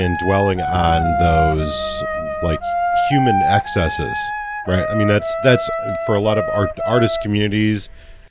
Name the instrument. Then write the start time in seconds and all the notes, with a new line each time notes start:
flute
0.00 G#5
0.55 F#5
1.03 F5
1.55 D#5
2.60 F5
3.10 G5
3.63 G#5
4.65 D#5
5.18 E5
6.21 D#5
6.76 E5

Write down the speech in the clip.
and dwelling on those like human excesses. Right, I mean that's that's for a lot of art artist communities.